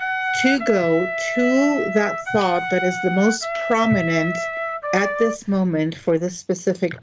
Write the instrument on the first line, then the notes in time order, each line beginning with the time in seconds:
trumpet
0.00 F#5
0.59 E5
2.25 F#5
3.41 E5
4.82 D5